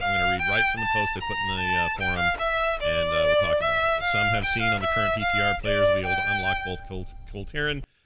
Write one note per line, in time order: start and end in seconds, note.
0.00 0.38 F5
0.38 0.77 G5
0.77 1.17 A5
1.20 1.57 A#5
1.57 1.97 A5
2.00 2.16 G5
2.16 2.36 F5
2.38 2.79 E5
2.80 3.60 D5
3.60 4.00 E5
4.00 4.40 F5
4.42 4.59 G5
4.59 4.79 F5
4.81 5.19 E5
5.19 5.59 F5
5.64 6.02 D5
6.02 6.83 G5